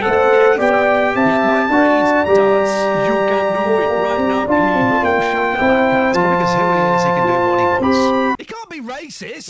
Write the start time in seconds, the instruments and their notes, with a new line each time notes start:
0.00 trombone A4, horn C5, trumpet F#5
0.07 tuba A3
0.57 tuba B3, trombone G4, horn D5, trumpet G5
1.14 tuba C4, horn E5, trumpet A5
1.68 tuba D4, trombone F#4, horn D5
2.25 tuba G3, trombone G4, trumpet A#5
3.65 tuba A3
3.89 tuba A#3
4.17 tuba C4
4.47 tuba D4, trombone F4, trumpet A5
4.73 tuba C4
5.02 tuba A#3, trumpet G5
5.57 tuba C4, trombone E4, horn C5
6.13 tuba F3, trombone F4, trumpet A5
7.23 tuba F4
7.79 tuba C4, trombone G4, trumpet B5